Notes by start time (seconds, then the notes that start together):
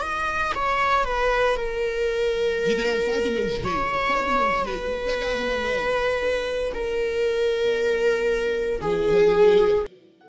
0.00 D#5
0.55 C#5
1.04 B4
1.56 A#4
3.64 C#5
4.65 B4
6.73 A#4
8.81 G#4